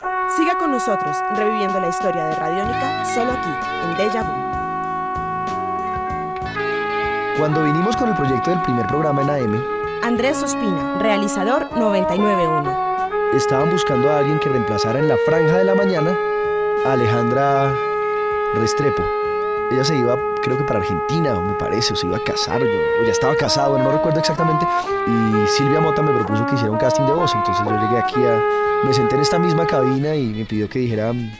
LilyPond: \new Staff \with { instrumentName = "trombone" } { \time 4/4 \tempo 4 = 64 fis'1~ | fis'2. gis'4 | fis'2 gis'4 cis'4~ | cis'8 dis'8 f'8 fis'8 gis'2 |
ais'4 gis'2.~ | gis'1 | ais'4 dis'4 f'8 g'8 gis'4 | cis'8 dis'8 f'8 fis'8 gis'2 | }